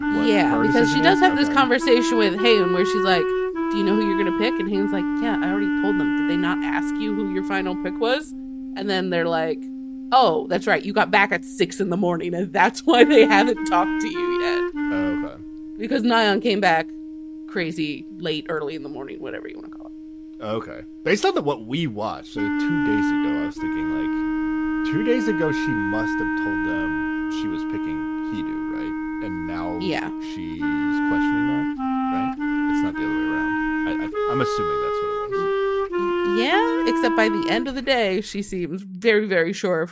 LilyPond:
\new Staff \with { instrumentName = "clarinet" } { \time 4/4 \tempo 4 = 51 d'4. e'8 fis'4 e'4 | d'2. c'4~ | c'2. d'8 dis'8 | f'8 d'8 dis'2.~ |
dis'2. d'4 | dis'1~ | dis'2 d'4 c'8 d'8 | dis'4 gis'4 g'8 f'8 e'4 | }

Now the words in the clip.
What yeah, because she does is? have this conversation with Hayden where she's like, "Do you know who you're gonna pick?" And Hayden's like, "Yeah, I already told them. Did they not ask you who your final pick was?" And then they're like, "Oh, that's right. You got back at six in the morning, and that's why they haven't talked to you yet Oh, okay. because Nyan came back crazy late, early in the morning, whatever you want to call it." Okay. Based on the, what we watched, so two days ago, I was thinking like, two days ago she must have told them she was picking Hidu, right? And now Yeah. she's questioning that, right? It's not the other way around. I, I I'm assuming that's what it was. Y- Y- Yeah, except by the end of the day, she seems very, very sure of